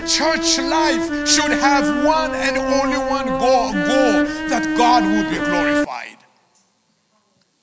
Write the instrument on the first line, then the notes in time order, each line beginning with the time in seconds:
cello
0.00 E4
1.08 D4
2.12 C4
3.72 D4
4.26 D#4
5.38 D4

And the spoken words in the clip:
church life should have one and only one goal, goal that God will be glorified.